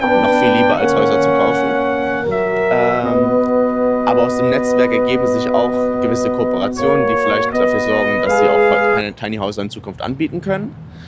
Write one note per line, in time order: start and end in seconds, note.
0.00 0.77 B3
0.00 0.78 D4
0.00 0.75 B4
0.00 0.75 G5
0.76 2.25 A#3
0.76 2.25 C#4
0.76 2.23 C#5
0.76 2.26 F#5
2.23 3.00 F#3
2.23 8.25 F#4
2.23 2.98 A#4
2.30 3.04 E5
3.03 6.78 B3
3.03 6.76 B4
3.03 6.75 D#5
6.75 7.52 A#3
6.75 7.50 C#5
6.75 7.51 C#5
7.52 8.26 B3
7.52 9.01 B4
7.52 8.26 D#5
8.26 9.01 G#3
8.26 9.01 G#4
8.26 9.01 F5